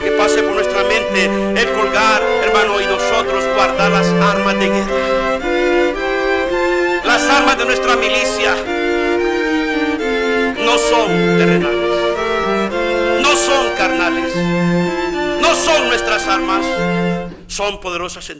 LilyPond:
<<
  \new Staff \with { instrumentName = "violin" } { \time 4/4 \tempo 4 = 111 d''2. e''4 | f''4 g''8 f''8 e''4 d''4~ | d''4 e''4 f''4 g''4 | a''4 g''4 dis''2 |
f''4 g''4. f''4 d''8~ | d''8 f''4 d''4 e''4 f''8~ | f''8 g''2 a''4.~ | a''4 g''4. f''4. | }
  \new Staff \with { instrumentName = "violin" } { \time 4/4 a'4 b'2 c''4~ | c''4 d''4 c''2 | b'4 c''4 b'4 c''4~ | c''4 d''4 c''2 |
ais'2~ ais'8 a'4 ais'8~ | ais'8 a'4 ais'2 c''8~ | c''8 d''4 c''2~ c''8 | d''2 c''2 | }
  \new Staff \with { instrumentName = "viola" } { \time 4/4 fis'2 g'2 | a'4 g'2 a'4 | g'2 f'4 g'4 | f'4 d'4 g'4 gis'4 |
f'4. dis'8 d'8 c'4 d'8 | dis'8 f'2 g'4 f'8~ | f'4. e'4 f'4.~ | f'2 e'4 a'4 | }
  \new Staff \with { instrumentName = "cello" } { \time 4/4 d'4 b4 g4 c'4 | b8 a8 b4 c'4 f4 | g4 c'4 d'4 e'4 | f'4 b4 c'2 |
d'4 dis'4. f'4 ais8~ | ais8 f4 ais4 a8 g8 a8~ | a8 ais4 c'4 f4 e'8 | d'8 c'8 ais4 c'4 f4 | }
>>